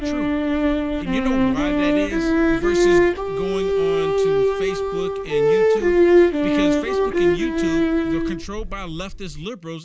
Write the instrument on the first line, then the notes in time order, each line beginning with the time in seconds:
viola
0.00 D4
1.05 C4
1.56 D4
2.11 E4
2.61 F4
3.16 G4
5.29 A4
5.80 F4
6.32 D4
6.85 G4
7.12 F4
7.38 E4